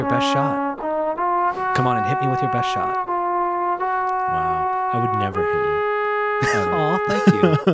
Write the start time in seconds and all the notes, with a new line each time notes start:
0.00 C#4
0.81 D#4
1.16 F4
1.55 F#4
3.07 F4
3.79 F#4
5.34 G#4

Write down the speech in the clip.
your best shot. Come on and hit me with your best shot. Wow. I would never hit you. Aw, thank you.